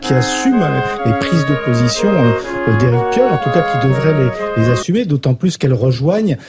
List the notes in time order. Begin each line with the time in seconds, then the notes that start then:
0.00 C4 D#4 G#4 F#5
0.48 G#3 G#4 C5
0.97 C#4 C#5 F5
1.22 D#5
1.47 G#3 A#4
1.93 A#3 G#4 C5
2.19 F#4
2.41 C#3 F4 G#4 C#5
2.89 A#3 F#4 C#5 F#5
3.38 G#3 G#4 F5
3.87 F#3 A#4 D#5
4.33 G#3 G#4 C5
4.62 F#4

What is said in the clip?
qui assume les prises d'opposition euh, d'Éric Piolle, en tout cas qui devrait les, les assumer, d'autant plus qu'elles rejoignent